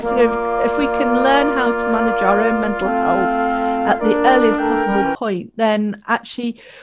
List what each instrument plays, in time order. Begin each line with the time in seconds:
0.00 bassoon A#3, clarinet A#3, oboe F4, flute D5
2.81 bassoon A3, clarinet C4, flute F5
3.98 bassoon A#3, clarinet D4, flute D5
4.57 bassoon A3, oboe A#4, flute G5
4.86 bassoon G3, clarinet C#4
5.01 bassoon E3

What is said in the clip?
sort of if we can learn how to manage our own mental health at the earliest possible point then actually